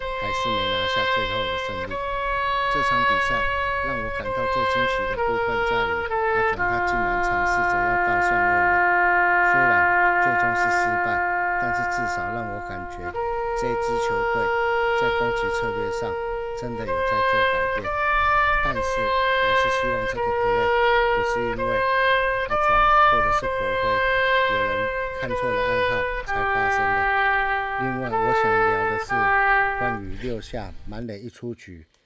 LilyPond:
\new Staff \with { instrumentName = "oboe" } { \time 4/4 \tempo 4 = 64 c''2 cis''2~ | cis''8 c''4 ais'4 a'8 f'4~ | f'1~ | f'2 ais'2~ |
ais'2 c''4 d''4 | c''4. ais'4. c''4 | d''4 c''2 b'4 | g'2 a'4 g'4 | }